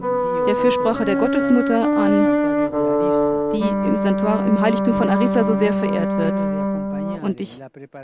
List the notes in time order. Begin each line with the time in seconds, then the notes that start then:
0.00 B3
0.93 C#4
1.80 D4
2.71 D3
3.59 G3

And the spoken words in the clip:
der Fürsprache der Gottesmutter an, die im, Santuar, im Heiligtum von Arissa so sehr verehrt wird. Und ich